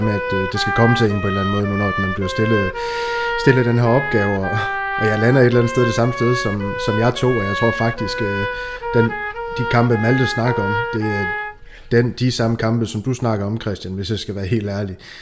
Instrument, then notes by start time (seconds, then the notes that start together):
oboe
0.00 B4
0.53 G4
1.08 D#5
1.63 D5
2.20 C5
2.73 A#4
3.84 G#4
4.41 G4
5.51 C5
6.02 C#5
6.59 B4
7.14 C#5
7.96 B4
8.80 A#4
9.08 G#4
9.34 A#4
9.90 G#4
10.43 A#4
11.00 G#4